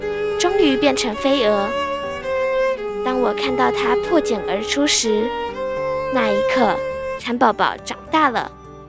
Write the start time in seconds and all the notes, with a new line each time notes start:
0.01 G#4
1.12 C#5
2.22 C5
2.77 G#4
5.02 A#4
5.54 C5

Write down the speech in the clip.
终于变成飞蛾。当我看到它破茧而出时，那一刻，蚕宝宝长大了，